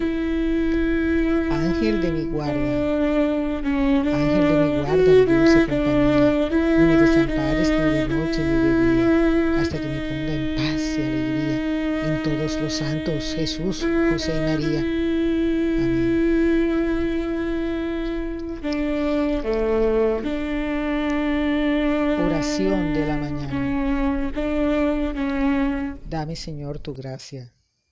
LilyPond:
\new Staff \with { instrumentName = "viola" } { \time 4/4 \tempo 4 = 74 e'2. d'4~ | d'8 cis'8 d'4 fis'8 e'8 d'4 | e'4 dis'4 e'2 | dis'1~ |
dis'4 e'8 dis'8 e'2~ | e'2. d'4 | a4 d'2.~ | d'4 cis'4 d'4 cis'4 | }